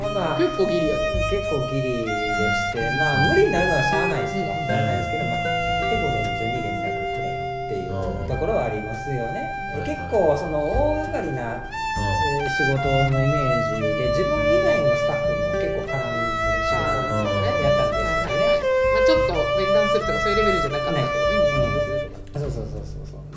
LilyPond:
\new Staff \with { instrumentName = "violin" } { \time 4/4 \tempo 4 = 87 dis''2. f''4 | g''4 gis''4 f''2~ | f''1 | g''1~ |
g''4 a''4 g''8 f''8 e''4 | d''2. e''4~ | e''4 d''4 e''8 d''8 c''4 | d''4 e''4 d''2 | }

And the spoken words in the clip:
まあ結構ギリやね。結構ギリでしてまあ無理になるのはしゃあないですわ、うん。ならないですけど、まあ、せめて午前中に連絡くれよっていううんところはありますよね、はいはい。結構その大掛かりな、仕事のイメージで自分以外のスタッフも結構絡む仕事うん。あーやったんですよね、まあ、ちょっと面談するとかそういうレベルじゃなかったってことねミーティングするとか、そうそうそうそうそう。